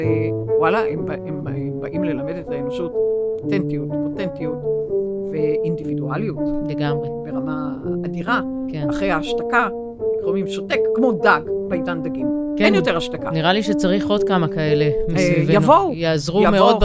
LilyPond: \new Staff \with { instrumentName = "tuba" } { \time 4/4 \tempo 4 = 123 a,4 a4 fis4 cis4 | d'8 cis'8 b4 a4 d4 | d'8 cis'8 b8 a8 g4 a4 | d4 d'4 ais4 c'4 |
f4 c'4 d'4 ais4~ | ais8 a8 g4 a4 ais8 g8 | c'4 d'4 b4 cis'4 | d'4 g4 a4 d4 | }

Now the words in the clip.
אה, וואלה, הם, הם, הם באים ללמד את האנושות אותנטיות, פוטנטיות ואינדיבידואליות לגמרי, ברמה אדירה. כן. אחרי ההשתקה, אומרים, שותק כמו דג בעידן דגים. כן. אין יותר השתקה. נראה לי שצריך עוד כמה כאלה מסביבנו. יבואו, יעזרו יבואו, מאוד